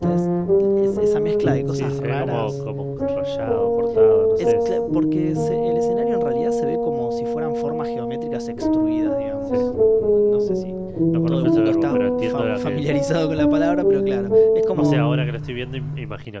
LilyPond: \new Staff \with { instrumentName = "tuba" } { \time 4/4 \tempo 4 = 126 f4 g4 gis4 cis4~ | cis2~ cis16 cis'4 ais8.~ | ais16 a4 ais4 dis4 ais8.~ | ais1~ |
ais2 dis'4 cis'4 | b8 a8 gis4 fis4 e4 | e'4 b2 cis'4 | d'4 g4 a4 d4 | }